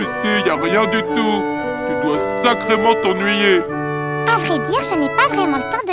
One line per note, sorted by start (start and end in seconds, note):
0.00 0.55 B3
0.00 0.53 F#4
0.00 0.52 B4
0.00 0.53 D5
0.52 1.07 C#4
0.52 1.05 E4
0.52 1.57 A4
0.52 1.07 E5
1.05 3.16 D4
1.05 1.60 D4
1.05 2.12 F#5
1.58 2.13 B3
1.58 2.64 B4
2.12 2.63 G3
2.12 3.68 E5
2.63 3.67 A3
2.63 5.80 A4
3.18 3.71 C#4
3.67 4.72 D3
3.67 4.76 F#4
3.67 4.73 D5
4.76 5.28 C#4
4.76 5.27 E4
4.76 5.27 E5
5.27 5.54 D4
5.27 5.55 D4
5.27 5.79 F#5
5.54 5.80 C#4
5.54 5.80 E4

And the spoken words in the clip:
ici, y a rien du tout. Tu dois sacrément t'ennuyer. À vrai dire, je n'ai pas vraiment le temps